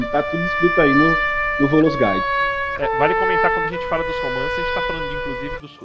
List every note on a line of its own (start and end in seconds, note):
0.00 1.84 D5
1.84 2.78 C#5
2.81 3.72 A4
3.72 5.59 B4